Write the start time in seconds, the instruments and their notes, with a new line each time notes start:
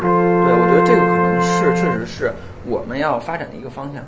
0.00 tuba F3, trombone F4, horn A4, trumpet C5